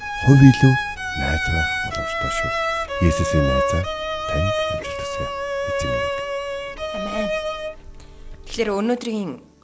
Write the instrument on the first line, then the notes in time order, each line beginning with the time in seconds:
violin
0.00 G#5
0.96 F#5
1.90 E5
2.88 C#5
3.83 D#5
4.82 C#5
6.77 D#5